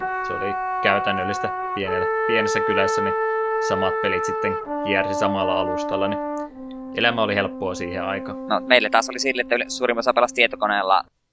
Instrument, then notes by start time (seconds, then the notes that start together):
trombone
0.00 F#4
1.86 A4
4.64 D4
6.49 C4